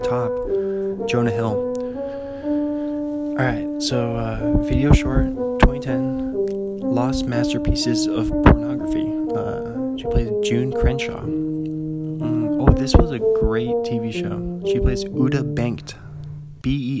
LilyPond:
\new Staff \with { instrumentName = "tuba" } { \time 4/4 \tempo 4 = 123 b4 g4 ais4 b4 | cis'4 d'2. | cis'4 d'4. c'8 b4 | c'4 g4 c'4 d'4 |
dis'4 d'4 dis'4 ais4 | c'8 ais8 gis4 ais4 dis4~ | dis4 dis'8 d'8 c'8 ais8 a4 | ais4 f4 g4 d4 | }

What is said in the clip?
top. Jonah Hill. All right, so uh, video short 2010, Lost Masterpieces of Pornography. Uh, she plays June Crenshaw. Mm, oh, this was a great TV show. She plays Uda Bengt, B